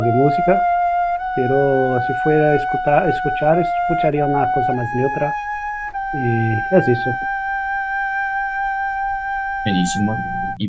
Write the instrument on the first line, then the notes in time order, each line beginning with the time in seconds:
flute
0.00 F5
1.18 F#5
3.51 F5
4.14 F#5
4.73 G#5
5.93 G5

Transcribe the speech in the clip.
de música, pero si fuera a escuchar, escuchar, escucharía una cosa más neutra y es eso. Buenísimo. Y